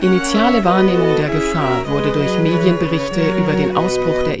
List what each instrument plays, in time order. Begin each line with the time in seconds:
0.00 cello A#3, viola C#4, violin C#5 F#5
0.33 violin E5
0.63 cello B3, viola F#4, violin B4 D#5
0.94 violin A4
1.25 cello C#4, viola E4, violin G#4 E5
1.55 viola F#4, violin A#4
1.84 cello G#3, viola G#4, violin B4 D#5
2.16 cello F#3
2.50 cello E3, violin C#5
2.82 cello C#3
3.09 cello F#3, viola F#4, violin A#4
3.71 cello B2, violin B4 D#5